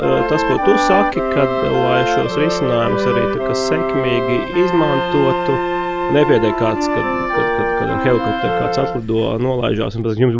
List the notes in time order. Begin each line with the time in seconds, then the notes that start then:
0.00 A3 F4 C5 F5
0.31 E4 A5
0.55 B3 D4 D5 G5
1.12 C4 G4 C5 E5
1.68 A3 F4 F5
2.23 F3 A4 D5
2.80 G3 G4 B4
3.36 C3 C5 E5
4.48 F3 F4 A5
6.18 F4
6.44 E4
6.72 D4 D5
7.01 C4
7.28 A#3 G5
7.85 C4 E4 C5
8.17 F5
8.41 F3 A4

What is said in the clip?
tas, ko tu saki, kad lai šos risinājumus arī sekmīgi izmantotu, Nepietiek kāds, kad, kad, kad, kad ar helikopteru kāds atlido, nolaižās, un pēc tam jums